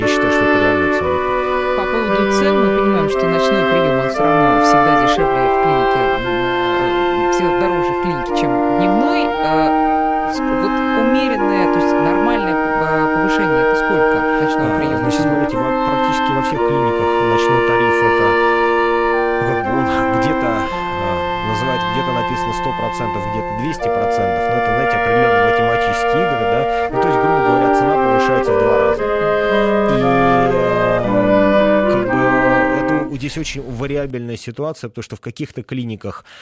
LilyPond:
<<
  \new Staff \with { instrumentName = "flute" } { \time 4/4 \tempo 4 = 58 d''2. e''4 | f''4 g''4 a''2 | f''4 g''4 gis''2 | g''2. a''4 |
ais''2~ ais''8 g''4. | a''2. f''4~ | f''2 g''4. d''8 | dis''4 f''8 dis''8 d''4 c''4 | }
  \new Staff \with { instrumentName = "oboe" } { \time 4/4 a'4 b'2 c''4 | d''4 c''2. | ais'2 c''4 ais'4~ | ais'2. c''4 |
d''2. c''4~ | c''2. d''4~ | d''2 ais'4 c''8 b'8 | c''4 d''8 c''8 b'4 g'4 | }
  \new Staff \with { instrumentName = "clarinet" } { \time 4/4 fis'2 g'2 | a'4 g'4 f'2~ | f'4 dis'2 f'4 | dis'1 |
f'2. e'4 | f'1 | ais'2 g'2 | gis'2 d'8 dis'16 f'16 dis'4 | }
  \new Staff \with { instrumentName = "bassoon" } { \time 4/4 d'4 b4 g4 c'4 | d'4 e'4 f'2 | d'4 dis'4 c'4 d'4 | dis'4 dis4 dis'8 d'8 c'4 |
ais2. c'4 | f2. ais4~ | ais2 dis'8 d'8 c'8 ais8 | gis8 g8 f4 g4 c4 | }
>>